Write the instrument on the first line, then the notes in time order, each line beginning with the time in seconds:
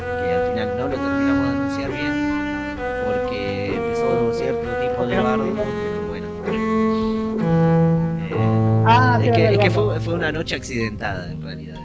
double bass
0.00 B3
0.94 C#4
1.90 D4
2.77 B3
3.72 A#3
4.64 B3
5.12 A3
5.55 G#3
6.49 A3
7.41 E3
8.34 A2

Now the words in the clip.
que al final no lo terminamos de anunciar bien porque empezó Porque- cierto tipo porque de bardo, pero bueno. Eh, Ah, es que, es fue, fue una noche accidentada en realidad.